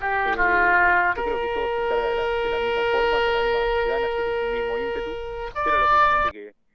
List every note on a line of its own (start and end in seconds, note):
0.00 0.36 G4
0.36 1.15 F4
1.16 5.50 A#4
5.54 6.31 D5